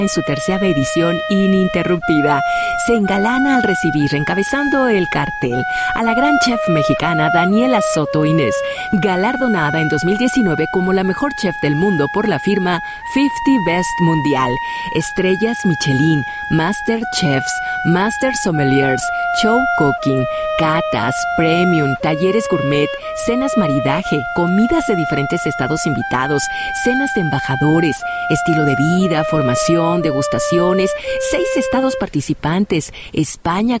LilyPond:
\new Staff \with { instrumentName = "clarinet" } { \time 4/4 \tempo 4 = 60 dis''2 f''4 fis''4 | gis''4. fis''8 f''8 dis''8 f''8 dis''8 | cis''8. fis''2~ fis''16 gis''4~ | gis''4 ais''2 gis''4~ |
gis''4 fis''4 gis''8 fis''8 f''4 | dis''4 f''4 cis''4 dis''4 | f''2 g''2 | f''4 dis''4 d''4 c''4 | }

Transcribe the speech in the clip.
en su tercera edición ininterrumpida, se engalana al recibir, encabezando el cartel, a la gran chef mexicana Daniela Soto Inés, galardonada en 2019 como la mejor chef del mundo por la firma 50 Best Mundial. Estrellas Michelin, Master Chefs, Master Sommeliers, Show Cooking, Catas, talleres gourmet, cenas maridaje, comidas de diferentes estados invitados, cenas de embajadores, estilo de vida, formación, degustaciones, seis estados participantes, España